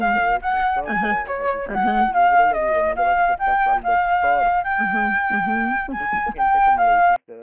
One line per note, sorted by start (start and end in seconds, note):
0.00 0.41 F5
0.41 0.84 F#5
0.85 1.26 G#5
1.26 1.68 C#5
1.72 2.13 F#5
2.13 2.53 F5
2.53 2.95 D#5
2.95 3.38 F5
3.38 3.80 G5
3.83 4.64 F5
4.64 5.90 G5
5.91 6.33 G#5
6.37 6.77 G5
6.77 7.16 F5